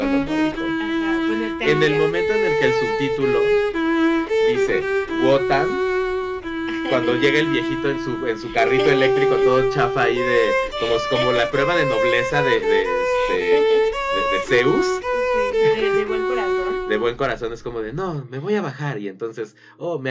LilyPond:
\new Staff \with { instrumentName = "violin" } { \time 4/4 \tempo 4 = 112 cis'8 dis'8 e'2 fis'8 gis'8 | a'2 gis'4 e'4 | a'8 g'16 fis'16 g'8 e'8 fis'2 | e'1 |
g'2. c''4 | d''4. c''4. b'8 a'8 | b'4 a'4 cis''4 fis'4 | b'4 a'8 g'8 fis'2 | }